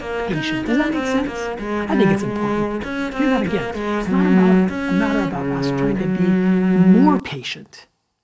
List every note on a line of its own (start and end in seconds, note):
0.00 0.31 A#3
0.34 0.65 D#4
0.66 0.93 D4
0.93 1.24 C4
1.26 1.57 A#3
1.59 1.88 G#3
1.88 2.18 G3
2.18 2.81 G#3
2.84 3.12 C#4
3.12 3.43 C4
3.47 3.74 A#3
3.74 4.05 G#3
4.06 4.68 F#3
4.69 5.31 C#4
5.32 5.94 C#3
5.98 7.20 F#3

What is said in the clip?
patient. Does that make sense? I think it's important. Hear that again. It's not about a matter about us trying to be more patient.